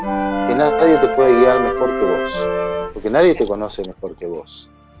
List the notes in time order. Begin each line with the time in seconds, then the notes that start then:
0.00 G3 D4 B4 G5
0.31 F5
0.59 A3 A4 C5
1.16 B3 G4 D5
1.72 C4 C5 E5
2.31 F3 A4 D5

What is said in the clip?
Que nadie te puede guiar mejor que vos. Porque nadie te conoce mejor que vos.